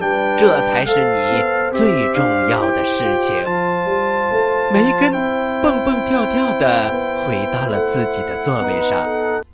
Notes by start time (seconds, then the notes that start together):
0.00 G3 D4 B4 G5
0.85 A3 A4 C5 F5
1.29 B3
1.71 C4 G4 E5
2.13 D4 F5
2.59 E4 G5
3.03 F4
3.43 F3 F4 A5
3.85 G3
4.31 A3
4.72 F3
5.12 C4 E4 G5
6.90 B3
7.72 A3 F#5
8.59 B3 D#4 B4
9.02 A4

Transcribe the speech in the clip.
这才是你最重要的事情。梅根蹦蹦跳跳的回到了自己的座位上，